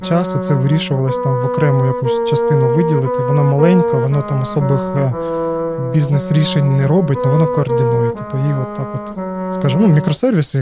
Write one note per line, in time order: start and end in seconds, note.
0.00 1.02 F#3
1.05 2.03 B3
2.03 3.03 A#3
3.03 3.54 B3
3.56 4.07 A#3
4.10 4.58 G#3
4.58 5.08 F#3
5.10 6.10 E3
6.10 7.12 F#3
7.12 7.63 B3
7.67 8.13 A#3
8.13 9.15 G#3
9.15 10.16 F#3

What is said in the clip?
час, це вирішувалось там в окрему якусь частину виділити. Вона маленька, воно там особих е, бізнес-рішень не робить, але воно координує. Типу, її от так от, скажімо, ну, мікросервіс,